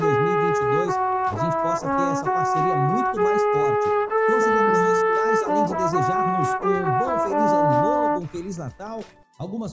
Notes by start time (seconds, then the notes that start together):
0.00 G#4
0.87 F#4
1.36 E4
1.82 C#4
2.24 F#4
3.16 G#4
4.10 A4
5.46 D4
5.71 E4
5.92 F#4
6.62 G4
6.84 F#4
7.06 E4
7.30 D4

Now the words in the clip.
2022 a gente possa ter essa parceria muito mais forte. Considerações Sempre. finais, além de desejar-nos um bom feliz ano novo, um feliz Natal. Algumas